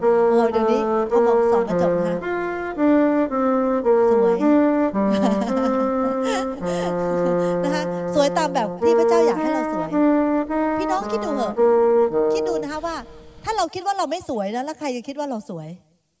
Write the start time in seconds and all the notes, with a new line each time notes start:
0.00 A#3
0.50 A3
1.10 A#3
1.68 F3
2.20 F4
2.76 D4
3.29 C4
3.83 A#3
4.38 D4
4.92 G3
5.46 C4
6.60 F3
8.79 A#3
9.34 D#4
9.91 D4
10.48 D#4
10.99 G#3
11.55 A#3
12.10 D#3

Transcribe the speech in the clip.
โอ้เดี๋ยวนี้พอมองส่องกระจกนะคะสวยนะคะสวยตามแบบที่พระเจ้าอยากให้เราสวยพี่น้องคิดดูเหอะคิดดูนะคะว่าถ้าเราคิดว่าเราไม่สวยนะแล้วใครจะคิดว่าเราสวย